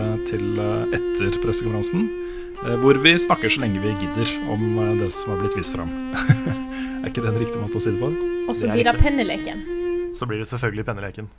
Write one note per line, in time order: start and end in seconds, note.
0.00 2.54 F4
2.56 3.07 G4
3.08 3.32 F4
3.32 3.57 D#4
3.58 4.59 D4
4.59 5.10 F4
5.14 5.63 G4
5.63 7.15 C4
7.15 7.65 A#3
7.67 8.66 F4
8.66 9.65 D#4
9.65 10.16 F4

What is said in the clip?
til etter pressekonferansen. Hvor vi snakker så lenge vi gidder om det som har blitt vist fram. er ikke det en riktig måte å si det på? Og så blir det penneleken. Så blir det selvfølgelig penneleken.